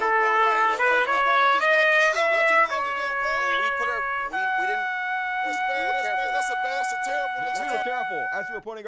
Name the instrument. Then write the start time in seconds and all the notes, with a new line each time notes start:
trumpet
0.00 A4
0.78 B4
1.05 C#5
1.59 D#5
2.14 E5
2.69 C#5
4.31 F#5